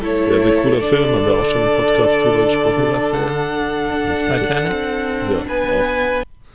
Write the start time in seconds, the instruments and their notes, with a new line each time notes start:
0.00 cello A3, viola E4, violin A4 C#5
0.80 cello D3, viola D4, violin D5
3.12 violin F#5
3.90 cello D4
4.67 cello C4
5.48 cello B3, violin B4 G#5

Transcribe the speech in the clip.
Sehr, sehr cooler Film. Haben wir auch schon im Podcast drüber gesprochen. Cooler Film. Zum Glück- Titanic. Ja, auch